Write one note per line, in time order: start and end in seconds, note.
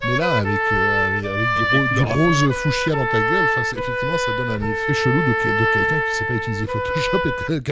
0.01 0.20 C#5
0.20 0.41 B4
0.44 1.23 A4
1.23 2.06 D5
2.08 2.49 C#5
2.49 2.90 B4
2.92 3.75 A4
3.75 4.58 B4
4.60 6.67 A4
6.67 7.50 B4